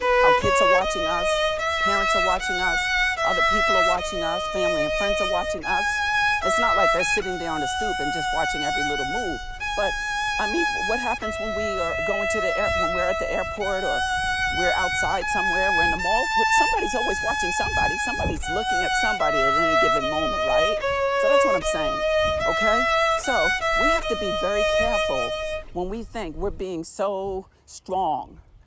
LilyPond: \new Staff \with { instrumentName = "violin" } { \time 4/4 \tempo 4 = 75 b'8 cis''8 dis''4 e''4 fis''4 | e''4 dis''2 gis''4 | e''8. gis''16 fis''2. | gis''2 e''2~ |
e''4 fis''2 gis''4 | a''4 gis''2 fis''4 | e''4 dis''4 cis''4 dis''4 | e''4 fis''8 e''8 dis''2 | }